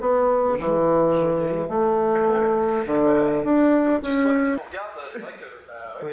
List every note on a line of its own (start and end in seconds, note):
0.00 0.58 B3
0.59 1.68 E3
1.68 2.84 A3
2.86 3.44 D3
3.44 4.01 D4
4.01 4.58 C#4